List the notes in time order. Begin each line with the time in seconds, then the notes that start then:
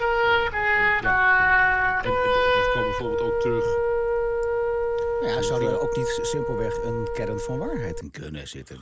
0.00 A#4
0.52 G#4
1.03 F#4
2.05 B4
3.02 A#4